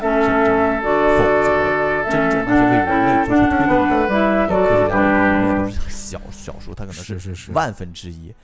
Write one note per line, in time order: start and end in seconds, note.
0.00 0.83 A3
0.00 0.82 C#4
0.00 3.68 A4
0.00 0.82 E5
0.82 2.05 D3
0.82 2.04 F#4
0.82 2.03 D5
2.03 2.46 A3
2.03 2.45 C#4
2.03 2.44 E5
2.45 2.86 D4
2.45 2.85 D4
2.45 2.85 F#5
2.85 3.25 C#4
2.85 3.27 E4
2.85 3.26 G5
3.27 4.09 D4
3.27 3.49 D4
3.27 4.10 F#5
3.49 3.67 C#4
3.67 3.87 B3
3.67 4.48 B4
3.89 4.07 A3
4.07 4.48 G3
4.07 4.50 E4
4.07 4.50 E5
4.48 4.69 F#3
4.48 4.90 F#4
4.48 4.89 A4
4.48 4.91 D5
4.72 4.91 D3
4.89 5.73 G3
4.89 5.72 D4
4.89 5.71 G4
4.89 5.72 B4